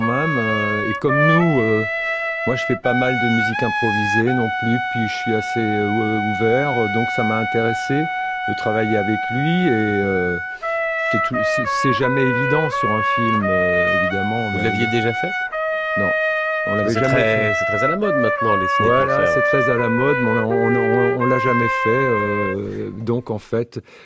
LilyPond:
\new Staff \with { instrumentName = "trumpet" } { \time 4/4 \tempo 4 = 85 cis''4. d''8 e''2 | fis''4 gis''4 fis''2~ | fis''1~ | fis''2. e''4 |
dis''8 cis''8 b'4 cis''4 dis''4 | fis''2 dis''2 | e''4. d''8 cis''4 d''4 | b'4 g'4 c''2 | }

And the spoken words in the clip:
même. Euh, et comme nous, moi je fais pas mal de musique improvisée non plus, puis je suis assez ouvert, donc ça m'a intéressé de travailler avec lui et c'est jamais évident sur un film, évidemment. Vous l'aviez déjà fait? Non. On l'avait jamais fait. C'est très à la mode maintenant les ciné Voilà, c'est très à la mode, mais on, on, l'a jamais fait. donc en fait,